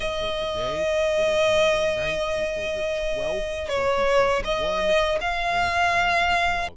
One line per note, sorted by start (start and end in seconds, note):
0.00 3.68 D#5
3.68 4.42 C#5
4.44 5.18 D#5
5.20 6.68 F5